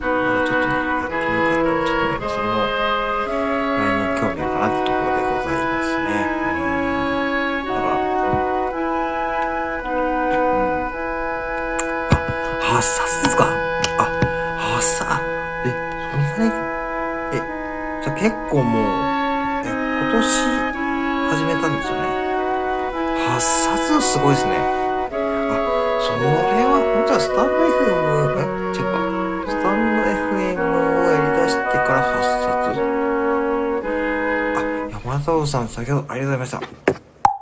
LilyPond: <<
  \new Staff \with { instrumentName = "flute" } { \time 4/4 \tempo 4 = 55 b'4. cis''8 dis''4 e''4 | fis''4 gis''2 fis''4 | gis''4 fis''4 gis''2~ | gis''1~ |
gis''4 a''4 gis''2 | fis''4 gis''4 fis''4 e''4 | fis''8 e''8 dis''4 cis''4 b'4 | cis''4 dis''4 cis''4 b'4 | }
  \new Staff \with { instrumentName = "oboe" } { \time 4/4 fis'4 gis'8 ais'8 c''4 cis''4 | b'2 cis''4. b'8~ | b'1~ | b'1~ |
b'4 cis''4 dis''4 cis''4~ | cis''8 b'2~ b'8 cis''4~ | cis''4 b'4 ais'4 gis'4 | fis'2. gis'4 | }
  \new Staff \with { instrumentName = "clarinet" } { \time 4/4 dis'4 e'4 gis'2 | fis'4 e'2 fis'4 | e'4 dis'4 e'2~ | e'1~ |
e'2 dis'4 e'4 | fis'4 e'4 fis'4 gis'4 | fis'2~ fis'8 e'8 dis'4 | cis'4 b4 cis'4 dis'4 | }
  \new Staff \with { instrumentName = "bassoon" } { \time 4/4 b4 e4 gis4 cis'4 | dis'4 e'8 dis'8 cis'4 dis'4 | e'4 b4 e'2 | e2. e'4 |
dis'4 cis'4 c'4 cis'4 | dis'4 e'4 dis'4 cis'8 b8 | ais4 b4 fis4 gis4 | ais4 b4 ais4 gis4 | }
>>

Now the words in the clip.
あ、ならちょっとね、やってみようかって、ちょっとね、今それも、来年興味あるかなってところでございますね。うん。だから、うん。あ、8冊ですか？あ、8冊、え、そんなに、え、じゃ結構もう、え、今年始めたんですよね。8冊すごいですね。あ、それは、ほんじゃスタンド FM、え？違うか。スタンド FM をやり出してから8冊 あ、山田さん、先ほどありがとうございました。